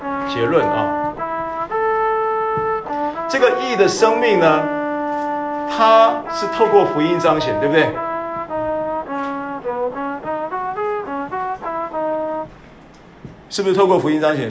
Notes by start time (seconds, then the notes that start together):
0.00 C#4
0.58 D4
1.17 E4
1.69 A4
2.88 D4
3.14 E4
3.38 F#4
3.98 D4
6.26 E4
7.36 D#4
7.94 E4
8.48 D#4
9.05 C#4
9.62 B3
9.94 C#4
10.23 D#4
10.51 F#4
10.75 G#4
11.06 C#4
11.31 F#4
11.64 E4
11.91 D#4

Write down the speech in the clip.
结论啊。这个义的生命呢，它是透过福音彰显，对不对？是不是透过福音彰显？